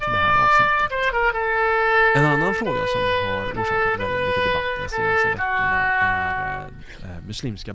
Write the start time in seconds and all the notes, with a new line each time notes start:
0.00 D5
0.90 C5
1.12 A#4
1.33 A4
2.64 B4
3.55 A4
3.98 B4
4.91 A4
5.37 F#4